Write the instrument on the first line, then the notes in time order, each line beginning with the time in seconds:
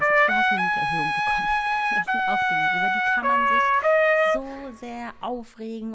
trumpet
0.00 D5
0.28 F#5
0.57 G#5
2.06 F#5
3.22 C#5
3.82 D#5